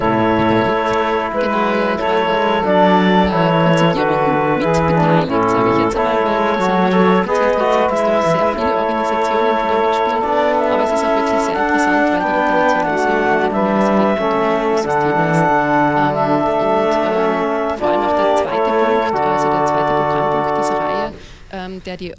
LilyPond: <<
  \new Staff \with { instrumentName = "clarinet" } { \time 4/4 \tempo 4 = 91 cis''2 b'4 cis''4 | d''4 cis''4 b'2 | a'4 cis''2 dis''4 | e''4 cis''2~ cis''8 d''8 |
e''4. fis''4 g''4 fis''8~ | fis''8 e''2 fis''4.~ | fis''8 e''2~ e''8 d''4 | cis''4 d''2. | }
  \new Staff \with { instrumentName = "saxophone" } { \time 4/4 a'2 b'4 a'4~ | a'2. gis'4 | e'4 a'4. cis''8 b'4~ | b'4 a'2.~ |
a'2~ a'8 b'4 fis'8~ | fis'8 b'4 a'2~ a'8~ | a'2. f'8 g'8 | a'1 | }
  \new Staff \with { instrumentName = "trombone" } { \time 4/4 e'1 | d'4 e'4 fis'4 e'8 d'8 | cis'4 e'4 fis'8 a'8 gis'8 fis'8 | e'2.~ e'8 d'8~ |
d'8 e'4 d'2~ d'8~ | d'4. cis'4 d'4.~ | d'2 cis'4 d'4 | e'4 fis'2. | }
  \new Staff \with { instrumentName = "cello" } { \time 4/4 a,4 a4 gis4 a8 gis8 | fis4 e4 d4 e4 | a,4 a8 gis8 fis4 b8 a8 | gis8 e16 gis16 a2~ a8 b8~ |
b8 cis'4 d'4 b4 a8~ | a8 g4 a4 d8 e8 d8~ | d4 a2 ais4 | a4 d2. | }
>>